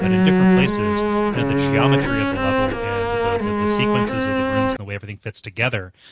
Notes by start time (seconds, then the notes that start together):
0.00 F#3
0.65 G#3
1.35 C#3
2.05 C#4
2.36 C4
2.71 A#3
3.40 G#3
4.08 C4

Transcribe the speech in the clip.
But in different places, kind of the geometry of the level and the the, the sequences of the rooms and the way everything fits together